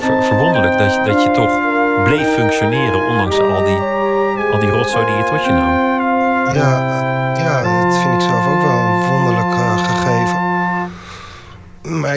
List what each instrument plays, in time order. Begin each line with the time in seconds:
0.00 tuba C4, trombone D#4, horn C5, trumpet A5
0.54 trumpet G5
1.08 tuba D4, trombone F4, trumpet F5
1.64 horn A#4
2.17 trombone D#4, tuba D#4, trumpet G5
2.70 trombone F4, trumpet G#5
3.25 tuba G3, trombone G4, horn D#5, trumpet A#5
3.79 horn C#5
4.33 tuba G#3, horn C5, trumpet G#5
4.91 tuba A#3, trombone F4
5.45 tuba C4, trumpet G5
5.99 trumpet F5
6.53 tuba C3, trombone E4, trumpet G5
7.62 tuba F3, trombone F4, trumpet A5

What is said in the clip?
ver, verwonderlijk. Dat je, dat je toch bleef functioneren, ondanks al die, al die rotzooi die je tot je nam. Ja, ja, dat vind ik zelf ook wel een wonderlijk uh, gegeven. Maar